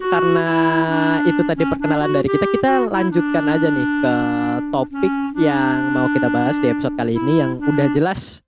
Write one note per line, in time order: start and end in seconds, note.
0.00 0.43 F#4
0.43 0.87 E4
0.87 1.54 D4
1.54 1.76 C#4
1.78 2.00 D4
2.00 2.22 F#4
2.24 2.64 G4
2.64 2.86 F#4
2.90 3.10 E4
3.10 4.88 D4
4.89 5.33 C#4
5.33 7.10 D4
7.11 7.56 E4
7.57 7.99 D4